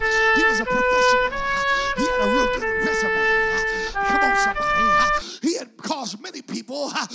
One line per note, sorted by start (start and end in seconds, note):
0.00 0.64 A4
0.66 1.30 B4
1.30 1.96 C#5
1.96 2.60 B4
2.60 3.90 A4
3.94 4.54 G4
4.54 5.20 D5